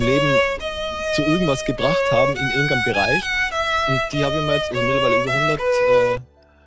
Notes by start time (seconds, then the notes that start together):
0.00 C#5
0.60 D#5
1.78 C#5
2.35 F#5
2.93 G#5
3.21 F#5
3.51 E5
4.13 D#5
4.74 C#5
5.26 E5
5.58 B4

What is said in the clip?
Leben zu irgendwas gebracht haben, in irgendeinem Bereich. Und die habe ich mir jetzt, also mittlerweile über 100 äh,